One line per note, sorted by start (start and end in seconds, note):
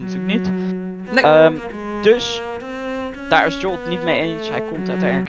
0.00 1.06 F#3
1.06 1.56 B3
1.56 1.70 A#3
1.71 2.11 G#3
2.11 2.60 A#3
2.60 3.13 C4
3.15 3.67 C#4
3.68 4.21 B3
4.21 4.74 A3
4.77 5.26 F#3